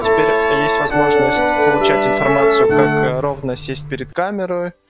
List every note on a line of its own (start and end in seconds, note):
0.00 0.91 A3
0.00 0.88 E4
0.00 0.89 C#5
0.00 0.90 A5
0.89 2.21 D4
0.89 1.12 D4
0.89 1.34 A4
0.89 1.78 F#5
1.12 1.34 C#4
1.35 1.56 B3
1.35 2.23 B4
1.56 1.78 A3
1.79 2.23 G3
1.79 2.68 E5
2.23 2.67 A3
2.23 2.67 C#4
2.23 3.12 A4
2.67 3.12 D3
2.67 3.11 A3
2.67 3.13 F#5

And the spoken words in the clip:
Теперь есть возможность получать информацию, как э, ровно сесть перед камерой,